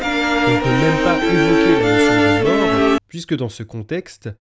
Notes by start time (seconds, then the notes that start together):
0.00 A#3 D4 A#4 F5
0.60 C4 D#4 G5
1.19 C#4 E4 A4
1.79 D4 F5
2.40 A3 C#4 E5
2.74 G4